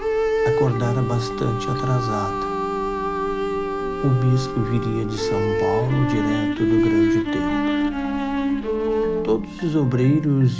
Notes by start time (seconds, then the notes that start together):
0.00 A4
0.70 G4
5.17 A4
5.90 D4
6.56 E4
7.24 D4
7.91 C#4
8.63 A3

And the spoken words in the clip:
acordara bastante atrasada. O bispo viria de São Paulo, direto do grande templo. Todos os obreiros